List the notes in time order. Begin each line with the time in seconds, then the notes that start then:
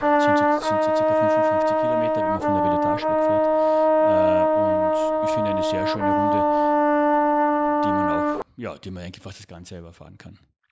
0.01 D4
0.61 D#4
2.40 D4
3.00 D#4
5.98 D4